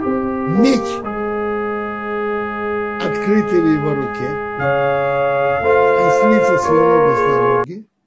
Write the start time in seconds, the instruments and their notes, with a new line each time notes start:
0.00 tuba C4, trombone G4, horn C5, trumpet D#5
0.54 tuba A#3
1.03 tuba G#3, trombone G#4
4.58 tuba C#3, horn C#5, trumpet F5
5.60 tuba A3, trombone F4, horn C5
6.62 tuba A#3, horn A#4, trumpet C#5
7.14 horn G#4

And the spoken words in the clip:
Меч открытый в его руке. Ослица свернула с дороги,